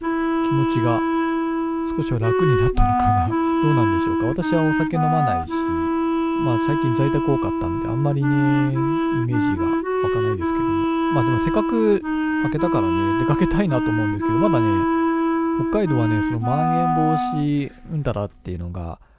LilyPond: \new Staff \with { instrumentName = "clarinet" } { \time 4/4 \tempo 4 = 110 e'1 | fis'4 b4 e'2 | dis'4 b4 e'2~ | e'2. d'4 |
e'4 d'8 e'8 fis'4 e'4~ | e'2 dis'4 e'4~ | e'4 dis'4 e'2~ | e'4 dis'4 b2 | }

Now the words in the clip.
気持ちが少しは楽になったのかな どうなんでしょうか。私はお酒飲まないし、まあ最近在宅多かったのであんまりね、イメージが湧かないですけども。まあでもせっかく開けたからね、出かけたいなと思うんですけど、まだね、北海道はね、そのまん延防止うんたらっていうのが